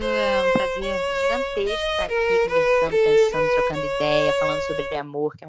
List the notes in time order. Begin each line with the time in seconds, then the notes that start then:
0.01 C5
0.81 C#5
1.66 D#5
2.08 A#4
2.47 B4
2.91 A4
3.31 B4
3.73 C#5